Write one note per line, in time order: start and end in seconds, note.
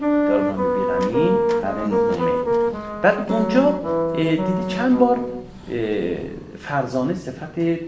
0.00 0.55 D4
0.56 1.10 B3
1.12 1.62 A#3
1.62 1.89 G#3
1.89 2.16 A#3
2.17 2.44 B3
2.44 2.71 A#3
2.71 3.26 G#3
3.27 3.81 F#3
3.81 4.36 E3
4.36 4.88 F#3
4.88 5.42 B2